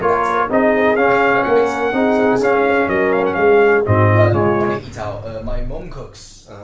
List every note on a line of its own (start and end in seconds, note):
0.00 0.48 A#3
0.00 0.49 F4
0.00 0.48 A#4
0.00 0.49 C#5
0.48 0.96 C4
0.48 0.96 D#4
0.48 1.45 G#4
0.48 0.96 D#5
0.96 1.44 C#4
0.96 1.92 C#4
0.96 1.43 F5
1.43 1.92 A#3
1.43 1.94 A#4
1.43 2.39 F#5
1.92 2.39 C4
1.92 2.40 D#4
1.92 2.88 G#4
2.39 2.87 C#4
2.39 3.84 C#4
2.39 2.89 F5
2.87 3.35 F#3
2.87 3.36 A#4
2.87 3.12 D#5
3.12 3.24 F5
3.25 3.34 F#5
3.34 3.84 G#3
3.34 3.87 G#4
3.34 3.82 F5
3.85 4.32 G#2
3.85 4.32 C4
3.85 4.10 F#4
3.85 4.33 D#5
4.10 4.82 F4
4.32 4.80 C#3
4.32 4.80 G#3
4.32 4.82 C#5